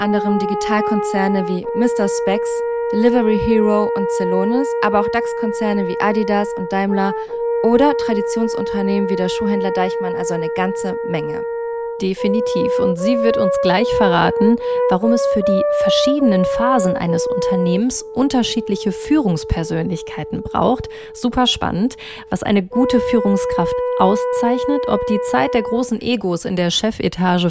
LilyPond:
\new Staff \with { instrumentName = "horn" } { \time 4/4 \tempo 4 = 74 gis'2 ais'2~ | ais'1~ | ais'8 a'8 ais'2.~ | ais'2. b'4 |
cis''4 b'8 ais'8 b'8 cis''8 d''4 | cis''4 b'4 a'2~ | a'1 | b'1 | }